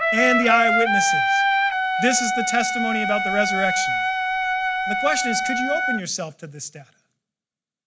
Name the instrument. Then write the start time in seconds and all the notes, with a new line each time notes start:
trumpet
0.00 E5
0.44 F5
0.85 G5
1.71 F#5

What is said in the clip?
and the eyewitnesses. This is the testimony about the resurrection. And the question is could you open yourself to this data?